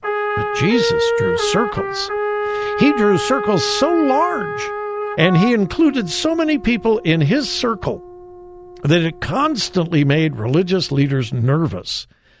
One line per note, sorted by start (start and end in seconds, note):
0.03 0.70 G#4
0.70 1.38 A#4
1.38 1.73 G#4
1.76 2.08 G4
2.08 5.19 G#4
5.19 5.52 F#4
5.52 11.70 F4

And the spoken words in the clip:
but Jesus drew circles. He drew circles so large and he included so many people in his circle that it constantly made religious leaders nervous